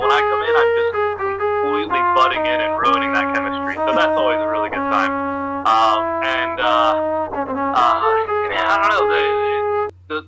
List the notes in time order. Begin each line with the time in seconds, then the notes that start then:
0.01 G#4
0.45 A#4
0.93 G#4
1.18 G4
1.39 G#4
1.90 F4
2.34 D#4
2.84 C#4
3.76 D#4
4.74 C#4
5.66 E4
6.59 D#4
7.34 C#4
7.46 C4
7.54 C#4
7.79 E4
8.02 A4
8.27 G#4
8.53 E4
8.97 G#4